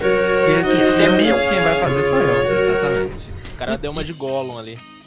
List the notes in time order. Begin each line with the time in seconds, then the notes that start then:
0.00 F#3 F#4 A#4 C#5
0.63 D#4 C5 D#5
1.22 C#4 G#4 C#5 F5
1.84 C#3 F4 G#4 C#5
2.45 F#3 F#4 A#4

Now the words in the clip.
que esse, Esse é filme meu. quem vai fazer sou eu. Exatamente. O cara deu uma de Gollum ali.